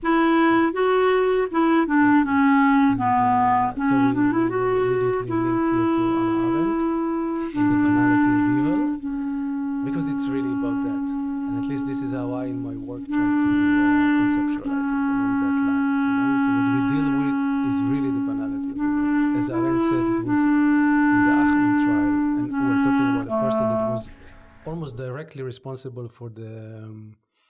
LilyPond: \new Staff \with { instrumentName = "clarinet" } { \time 4/4 \tempo 4 = 80 e'4 fis'4 e'8 d'8 cis'4 | b4 cis'8 d'16 e'16 fis'4 e'4~ | e'2 d'2 | cis'1~ |
cis'4. d'2 cis'8~ | cis'1~ | cis'4 d'4 e'4 d'4~ | d'2 cis'4 a4 | }